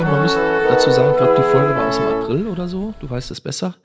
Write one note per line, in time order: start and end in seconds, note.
0.00 0.31 F#3
0.00 0.62 C#4
0.00 1.13 F#4
0.00 1.18 A4
0.33 0.61 E3
0.61 1.17 D#3
0.61 1.71 B3
1.14 1.74 E3
1.14 2.27 E4
1.14 1.75 G#4
1.71 2.31 A2
1.71 2.28 C#4
1.71 2.31 A4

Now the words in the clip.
Und man muss dazu sagen, ich glaube, die Folge war aus dem April oder so. Du weißt es besser.